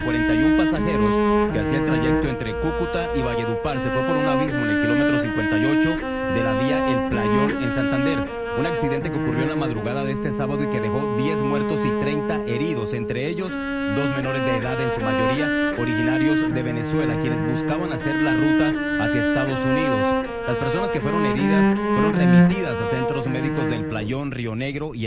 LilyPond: \new Staff \with { instrumentName = "cello" } { \time 4/4 \tempo 4 = 80 dis'4 gis4 dis4 ais4~ | ais4 c'4 d'4 dis'4 | c'4. gis8 cis'4 ais4 | dis4 gis2.~ |
gis2 cis'4 c'8 ais8 | c'8 d'8 dis'4 dis2 | dis'4 d'4 c'4 ais4 | gis8 g8 gis8 f8 ais4 dis4 | }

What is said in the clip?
41 pasajeros que hacía el trayecto entre Cúcuta y Valledupar se fue por un abismo en el kilómetro 58 de la vía El Playón en Santander. Un accidente que ocurrió en la madrugada de este sábado y que dejó 10 muertos y 30 heridos, entre ellos dos menores de edad, en su mayoría originarios de Venezuela, quienes buscaban hacer la ruta hacia Estados Unidos. Las personas que fueron heridas fueron remitidas a centros médicos del Playón, Río Negro y